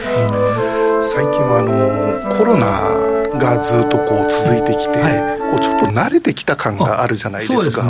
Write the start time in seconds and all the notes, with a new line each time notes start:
0.00 G#3 B3 B4 E5
0.30 D5
0.54 A3 E4 A4 C5
1.11 B3 D4 D5
1.37 G4
1.65 C4 E5
1.92 D4 A4
2.21 G3 B3 B4
2.47 E4
2.75 A3 C#4 A4
3.27 D3 D4 F#5
4.83 D4
5.08 G5
5.38 C#4 E4 A5